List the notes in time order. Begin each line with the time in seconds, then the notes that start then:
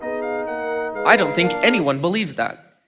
0.00 B3 D#4 G#4 D#5
0.22 F5
0.46 A#3 A#4 F#5
0.92 G#3 B4 F5
1.37 A#3 D4 A#4
1.63 G#4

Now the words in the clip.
I don't think anyone believes that.